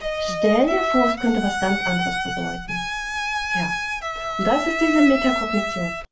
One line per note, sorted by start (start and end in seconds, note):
0.00 0.67 D#5
0.67 1.17 E5
1.17 2.67 F#5
2.67 4.01 G#5
4.01 6.03 E5